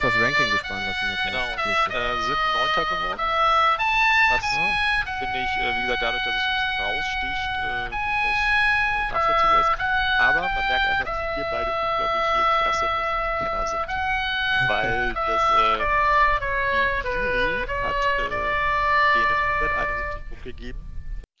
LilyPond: \new Staff \with { instrumentName = "oboe" } { \time 4/4 \tempo 4 = 95 d''4 fis''4. e''8 dis''4~ | dis''4 e''4 a''4 gis''4 | fis''1~ | fis''8 gis''2 e''4 fis''8~ |
fis''8 g''4 e''2~ e''8~ | e''2 fis''2 | e''4 d''4 cis''4 b'4 | cis''4 d''2. | }